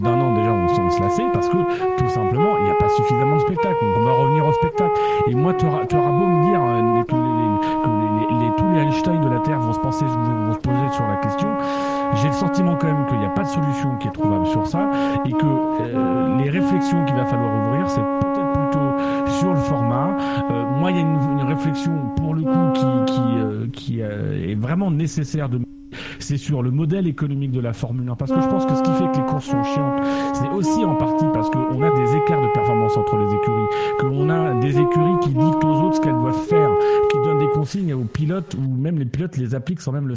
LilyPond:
\new Staff \with { instrumentName = "saxophone" } { \time 4/4 \tempo 4 = 51 f'4. fis'8 gis'4 ais'4 | gis'8 fis'8 f'4 dis'2~ | dis'4 cis'2. | dis'8 cis'8 dis'8 c'8 cis'2~ |
cis'2. c'4 | cis'1 | c'4 cis'4 dis'4 gis'4~ | gis'4 fis'8 f'8 dis'4 gis'4 | }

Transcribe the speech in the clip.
d'un an déjà, on, on se lassait parce que, tout simplement, il n'y a pas suffisamment de spectacle. Donc, on va revenir au spectacle. Et moi, tu auras, beau me dire euh, que les, les- que les, les, tous les Einstein de la Terre vont se penser, vont, vont se poser sur la question. J'ai le sentiment quand même qu'il n'y a pas de solution qui est trouvable sur ça et que euh, les réflexions qu'il va falloir ouvrir, c'est peut-être plutôt sur le format. Euh, moi, il y a une, une réflexion pour le coup qui qui euh, qui euh, est vraiment nécessaire de c'est sur le modèle économique de la Formule 1 parce que je pense que ce qui fait que les courses sont chiantes, c'est aussi en partie parce qu'on a des écarts de performance entre les écuries, qu'on a des écuries qui dictent aux autres ce qu'elles doivent faire, qui donnent des consignes aux pilotes ou même les pilotes les appliquent sans même le